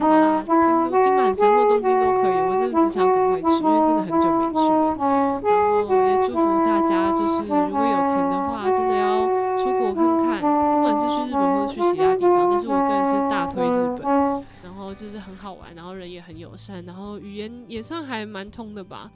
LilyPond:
\new Staff \with { instrumentName = "saxophone" } { \time 4/4 \tempo 4 = 133 dis'4 e'4 fis'4 gis'4 | fis'2 e'8 fis'4 e'8 | dis'4 e'4 dis'4 cis'4 | gis'4 fis'4 e'2~ |
e'8 d'8 cis'2 fis'4~ | fis'2 e'4 d'4~ | d'4 cis'4 f'8 fis'8 f'4 | cis'2 b4 cis'4 | }